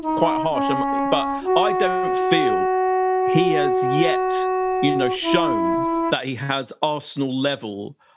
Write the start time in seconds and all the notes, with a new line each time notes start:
0.00 D#4
0.48 C#4
1.41 F#4
5.19 E4